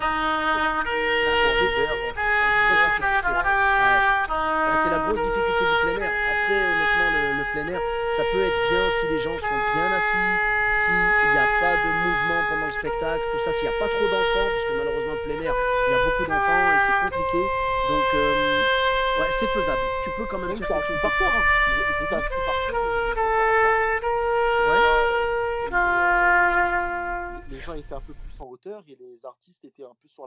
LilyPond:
\new Staff \with { instrumentName = "oboe" } { \time 4/4 \tempo 4 = 70 dis'4 ais'4. gis'4 g'16 f'16 | g'4 dis'4 ais'4 gis'4~ | gis'4 ais'2 gis'4~ | gis'2. ais'4~ |
ais'2 b'4 g'4 | c''1 | d''2 c''8 ais'8 a'4 | ais'2 f'2 | }